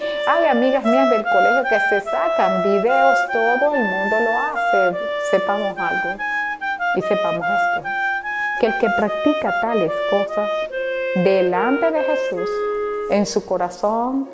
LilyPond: \new Staff \with { instrumentName = "clarinet" } { \time 4/4 \tempo 4 = 146 d''2 e''4 f''4 | g''4 e''2 f''4 | g''4 a''2 f''4 | d''2 g''4 gis''4 |
g''8 f''8 dis''4 f''4 g''4 | gis''4 g''8 f''8 dis''4 f''8 dis''8 | d''4 dis''4 c''2 | ais'4 c''4 gis'2 | }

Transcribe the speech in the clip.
Hay amigas mías del colegio que se sacan videos, todo el mundo lo hace. Sepamos algo y sepamos esto que el que practica tales cosas delante de Jesús, en su corazón